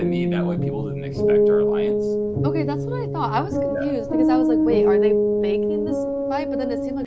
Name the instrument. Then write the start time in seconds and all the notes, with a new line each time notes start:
tuba
0.00 F3
0.57 C#3
1.17 G#3
2.35 C#3
3.51 C#4
4.10 D#4
4.70 G#3
5.87 C#4